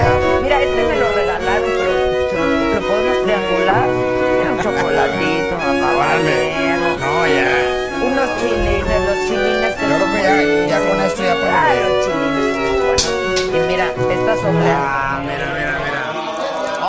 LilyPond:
<<
  \new Staff \with { instrumentName = "violin" } { \time 4/4 \tempo 4 = 129 b'8 cis''8 dis''4 e''4 fis''8 e''16 f''16 | dis''4 e''4 dis''4 cis''4 | b'2 fis''2 | gis''4 ais''4 gis''4 fis''4 |
gis''2. a''4 | g''4 a''4 fis''4 e''4 | fis''4 d''4 e''2 | fis''4 dis''4 b'2 | }
  \new Staff \with { instrumentName = "violin" } { \time 4/4 fis'4 b'2 cis''4~ | cis''8 b'4 ais'8 b'4 ais'4 | fis'2~ fis'8 gis'8 ais'4 | cis''2~ cis''8 b'8 ais'4 |
dis''4 cis''2. | d''4 e''4 a'4 b'4 | cis''4 b'4. gis'8 ais'8 b'8 | cis''4 b'4 fis'4 gis'4 | }
  \new Staff \with { instrumentName = "horn" } { \time 4/4 dis'8 e'8 fis'4 gis'4 fis'4~ | fis'4 e'4 fis'4. e'8 | dis'2 cis'2 | f'4 fis'4 f'4 fis'4~ |
fis'4 f'8 dis'8 f'4 fis'4~ | fis'4 e'4 d'2 | cis'4 fis'4 e'8 fis'8 g'4 | fis'2 dis'4 e'4 | }
  \new Staff \with { instrumentName = "double bass" } { \time 4/4 b4. ais8 gis4 ais4 | b4 cis'4 dis'8 e'8 fis4 | b,4 b4 ais4 fis4 | cis'8 b8 ais8 b8 cis'4 dis'8 cis'8 |
b4 cis'8 b8 ais8 gis8 fis4 | b4 cis'4 d'4 gis4 | ais4 b4 cis'4. b8 | ais8 fis8 b4 b,4 e4 | }
>>